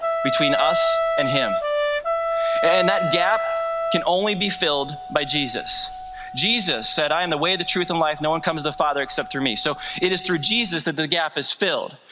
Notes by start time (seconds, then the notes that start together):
0.00 E5
1.61 D5
2.03 E5
4.04 F#5